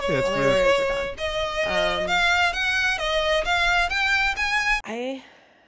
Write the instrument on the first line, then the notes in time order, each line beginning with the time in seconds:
violin
0.00 C#5
1.18 D#5
2.07 F5
2.53 F#5
2.98 D#5
3.45 F5
3.89 G5
4.36 G#5